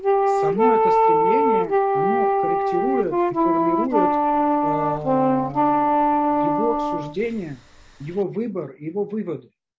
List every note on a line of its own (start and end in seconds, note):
0.00 0.55 G4
0.55 1.66 A4
1.66 3.05 G4
3.06 3.31 F4
3.31 3.87 E4
3.88 4.99 D4
5.02 5.51 C4
5.51 7.18 D4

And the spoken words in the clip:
само это стремление, оно корректирует и формирует его суждение, его выбор, его выводы.